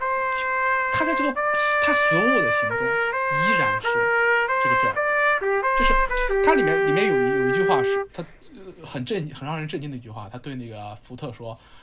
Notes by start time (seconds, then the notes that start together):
0.00 C5
1.35 D5
2.70 A#4
3.12 C5
3.83 A#4
4.48 C5
4.95 D5
5.41 G4
5.62 C5
6.09 B4
6.29 G4